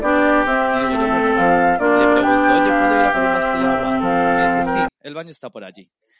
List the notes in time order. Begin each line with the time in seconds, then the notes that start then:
0.00 B3 D4 G4 D5
0.45 C4 E5
0.91 A3 A4
1.35 F3 F5
1.78 A#3 D4 F4 D5
2.22 B3 G4 G5
2.68 F5
3.12 C4 E5
3.57 C3
3.99 F3 A4 F5
4.65 A#4 G5